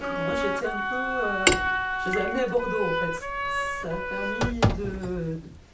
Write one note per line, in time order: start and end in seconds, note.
0.00 0.62 C#4
0.63 2.57 F#4
2.58 3.21 B4
3.21 3.85 C#5
3.89 4.53 B4